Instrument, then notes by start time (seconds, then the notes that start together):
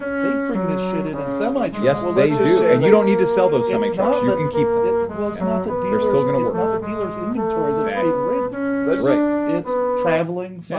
bassoon
0.00 C#4
0.53 F#3
1.12 C#3
1.72 G#3
2.28 A3
2.81 A#3
3.98 B3
4.52 A#3
5.08 G#3
5.39 F#3
5.67 B3
6.51 A3
6.80 G#3
7.35 A3
7.93 B3
8.51 C#4
9.04 D4
9.64 B3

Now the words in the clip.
they bring this shit in in semi trucks. Yes, Well, they let's just do, say, and you don't need to sell those semi trucks. You can keep them. It, well, it's Yeah. not the They're dealer's. still gonna it's work. not the dealer's inventory that's Exactly. being ridden. That's Let's, right. It's traveling Yeah.